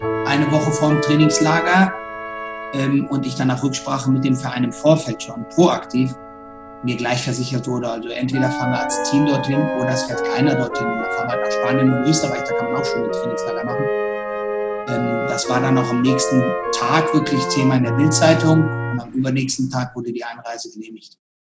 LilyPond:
<<
  \new Staff \with { instrumentName = "trumpet" } { \time 4/4 \tempo 4 = 101 cis''4. d''8 e''4 cis''4~ | cis''4 e''2.~ | e''1~ | e''2 fis''4 gis''4~ |
gis''4 fis''4 f''4 dis''4 | f''2 dis''2~ | dis''4 f''4 cis''4 dis''4 | cis''4 c''4 ais'2 | }
  \new Staff \with { instrumentName = "horn" } { \time 4/4 a'2 b'4 a'4~ | a'1~ | a'1~ | a'2. b'4 |
c''4 ais'4 gis'8 ais'8 c''4 | cis''2. c''4~ | c''4 cis''4 f'4 c''4 | ais'4 a'4 f'2 | }
  \new Staff \with { instrumentName = "trombone" } { \time 4/4 e'1~ | e'4 cis'2.~ | cis'1~ | cis'2 d'2 |
dis'4 cis'8 dis'8 f'8 fis'8 gis'4~ | gis'4 ais'2 gis'4~ | gis'2 ais'4 f'4~ | f'4. dis'8 cis'2 | }
  \new Staff \with { instrumentName = "tuba" } { \time 4/4 a,4 a4 gis4 a4~ | a1~ | a1~ | a2 d'8 c'8 b4 |
c'4 ais8 c'8 cis'4 gis4 | cis'8 c'8 ais8 gis8 fis4 gis4~ | gis4 cis'4 c'8 ais8 a4 | ais4 f4 ais,2 | }
>>